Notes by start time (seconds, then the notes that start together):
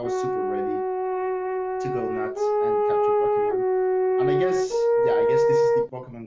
0.02 F#4
2.35 G#4
3.50 F#4
4.70 A#4